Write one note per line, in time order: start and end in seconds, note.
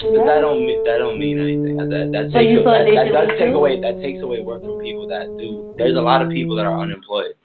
0.01 1.15 A3
1.15 2.31 D3
2.32 3.47 A3
3.48 4.62 F#3
4.62 5.77 G#3
5.78 6.94 E3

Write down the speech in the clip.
To But that don't mean that don't mean anything. That that So takes you a- feel like that, they that does take too? away that takes away work from people that do. There's a lot of people that are unemployed.